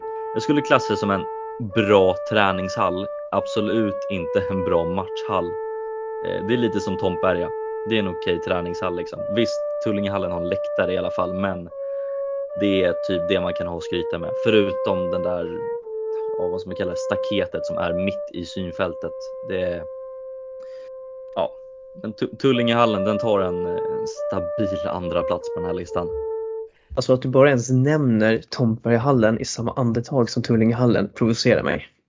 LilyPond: \new Staff \with { instrumentName = "horn" } { \time 4/4 \tempo 4 = 72 a'2 d''2 | cis''4 b'4 a'2~ | a'2. d''4~ | d''2 cis''4 d''4~ |
d''8 ais'8 c''4. ais'8 a'4 | c''4 d''4 c''2~ | c''2. d''4 | a'4 d''4 c''8 ais'8 a'4 | }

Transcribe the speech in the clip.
jag skulle klassa det som en bra träningshall, absolut inte en bra matchhall. Eh, det är lite som Tomperga. Det är en okej träningshall liksom. Visst, Tullingehallen har en läktare i alla fall, men det är typ det man kan ha att skryta med. Förutom den där, ja, vad som man kallar staketet som är mitt i synfältet. Det är, ja, den Tu- Tullingehallen den tar en, en stabil andra plats på den här listan. Alltså att du bara ens nämner Tomtbergahallen i samma andetag som Tullingehallen provocerar mig.